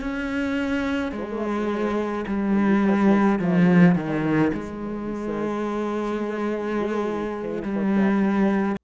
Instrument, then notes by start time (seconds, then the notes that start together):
cello
0.00 C#4
1.11 G#3
2.27 G3
3.39 F3
3.95 D#3
4.52 G#3
7.62 G3